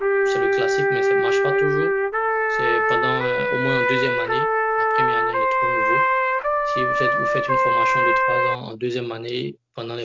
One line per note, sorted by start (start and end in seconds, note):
0.00 2.12 G4
2.12 3.19 A4
3.19 4.27 B4
4.28 5.33 A4
5.33 6.40 C5
6.43 7.48 D5
7.48 8.55 C5